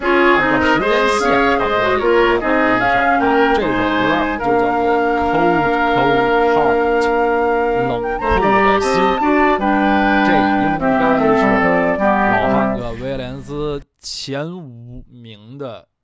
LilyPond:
<<
  \new Staff \with { instrumentName = "flute" } { \time 4/4 \tempo 4 = 150 cis''4 dis''2 f''4 | dis''4 cis''4 dis''4 f''4 | g''4 gis''2 f''4~ | f''1~ |
f''1 | g''8 ais''4. a''2 | g''2. e''4~ | e''4 d''2 e''4 | }
  \new Staff \with { instrumentName = "oboe" } { \time 4/4 gis'4. ais'8 c''4 cis''4 | c''4 ais'4 gis'2 | ais'4 c''2 ais'4~ | ais'1~ |
ais'1~ | ais'8 c''8 d''4 dis''4 d''4 | b'2. g'4 | a'2 g'2 | }
  \new Staff \with { instrumentName = "clarinet" } { \time 4/4 f'4 dis'4 gis'2~ | gis'8 fis'8 f'4 dis'4 cis'4~ | cis'4 dis'2 d'4~ | d'1~ |
d'1~ | d'4 g'2 fis'4 | d'2. c'4~ | c'2 b4 g4 | }
  \new Staff \with { instrumentName = "bassoon" } { \time 4/4 cis'4 c'4 gis4 cis'4 | gis4 ais4 c'4 cis'4 | ais4 gis2 ais4~ | ais1~ |
ais1~ | ais8 a8 g4 c'4 d'4 | g2. c'8 b8 | a8 g8 f4 g4 c4 | }
>>